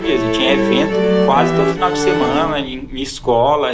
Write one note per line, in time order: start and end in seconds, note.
0.00 0.45 A3
0.00 0.89 E4
0.00 1.31 A4
0.00 0.91 C#5
0.47 0.89 G3
0.89 1.33 F#3
0.89 1.33 A3
0.89 1.33 D5
1.33 1.76 E3
1.33 1.55 B3
1.33 1.78 G4
1.33 1.76 E5
1.56 1.76 C#4
1.76 2.64 D3
1.76 2.63 D4
1.76 2.65 A4
1.76 2.63 F#5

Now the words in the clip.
mesmo. Tinha evento quase todo final de semana, é. em, em, escola